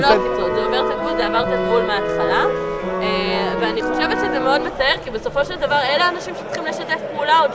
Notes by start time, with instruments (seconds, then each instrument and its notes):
0.00 bassoon B3, clarinet F#4, oboe B4, flute D#5
0.47 bassoon A3
0.95 bassoon G#3, clarinet E4, flute E5
1.42 bassoon F#3, clarinet F#4
1.86 bassoon E3, clarinet G#4, flute D#5
2.37 flute C#5
2.80 bassoon F#3, clarinet F#4
3.31 oboe A#4
3.56 clarinet E4
3.76 bassoon B2, clarinet D#4, oboe F#4, flute B4